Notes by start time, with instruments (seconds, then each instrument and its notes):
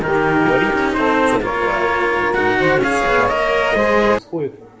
0.00 cello D#3 D#4, saxophone G4, trumpet A#4
0.49 cello D#4
0.73 cello C#4
0.93 cello C4, saxophone A4, trumpet C5
1.40 cello A#3 F4, saxophone A#4, trumpet C#5
2.34 cello D#4 F#4, trumpet F#5
2.58 saxophone C5
2.77 cello C#4, saxophone C#5, trumpet F5
2.84 cello G#4
3.06 cello B3
3.28 cello A#3 A#4, trumpet D#5
3.74 cello G#3 G#4, saxophone C5